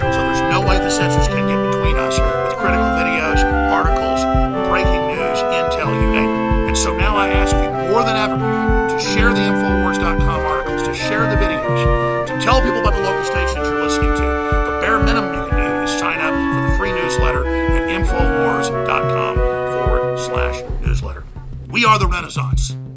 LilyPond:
<<
  \new Staff \with { instrumentName = "clarinet" } { \time 4/4 \tempo 4 = 93 c''4 d''2 e''4 | f''4 g''8 f''8 e''4 d''4 | e''4 c''2 d''4 | e''4 fis''4 g''2~ |
g''4 a''4 ais''4 a''4 | g''4 fis''2. | gis''4 a''2 gis''4 | fis''4 e''4 dis''2 | }
  \new Staff \with { instrumentName = "flute" } { \time 4/4 g'4. a'8 b'4 c''4~ | c''4 g'2 a'4 | b'4 a'2 g'4~ | g'4 a'4 b'2 |
c''8 ais'8 dis''4 d''4 c''4 | ais'8 c''8 d''2.~ | d''4 cis''4 b'2 | cis''2 b'2 | }
  \new Staff \with { instrumentName = "clarinet" } { \time 4/4 e'4 d'4 g'2 | c'4 d'4 c'2 | b4 e'2 d'4 | c'2 d'2 |
g'8 f'8 dis'4 f'4 dis'8 f'8 | g'4 a'2. | d'4 e'4 fis'4 e'4 | cis'4 fis'2. | }
  \new Staff \with { instrumentName = "double bass" } { \time 4/4 c'4 b4 g4 c'8 b8 | a4 b4 c'4 fis4 | gis4 a2 b4 | c'4 a4 g2 |
dis'8 d'8 c'4 ais4 c'8 d'8 | dis'4 d'2 cis'4 | b4 cis'4 dis'4 e'4 | ais2 b2 | }
>>